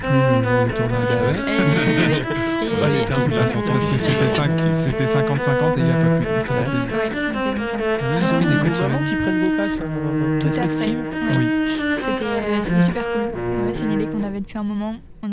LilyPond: \new Staff \with { instrumentName = "cello" } { \time 4/4 \tempo 4 = 135 c'4 b8 a8 b4 cis'4 | dis'4 e'4 ais4 b8 a8 | gis4 a4 e4 a4 | b4 e4 a8 b8 cis'8 a8 |
d'8 c'8 ais8 a8 ais8 c'8 d'8 ais8 | dis'2 dis2~ | dis4 dis'4. d'8 c'8 ais8 | gis8 f8 ais4 ais,4 dis4 | }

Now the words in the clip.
plu le jour du tournage. bah ouais. Et, oui. Et- Ouais, oui. était un peu bien content Parce que c'était ait cinq- sorti le c'était 50-50 et il a pas plu, donc ça Ouais. fait plaisir. Oui, on était content. On a même Non. pris des coups de qu'ils prennent vos places euh, Tout à fait. Oui. C'était euh, c'était super cool. Ouais, c'est une idée qu'on avait depuis un moment. On